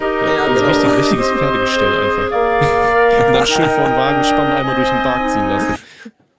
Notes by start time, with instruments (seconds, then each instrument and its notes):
0.00 bassoon D#4, clarinet G4, oboe A#4, flute D#5
0.58 bassoon D4
1.16 bassoon C4, oboe C5
1.75 clarinet G#4
2.30 bassoon A#3, oboe D5, flute F5
2.90 clarinet A#4
3.47 bassoon D#4, oboe D#5, flute G5
4.04 bassoon D4
4.61 bassoon C4, clarinet C5, flute G#5
5.19 clarinet D#4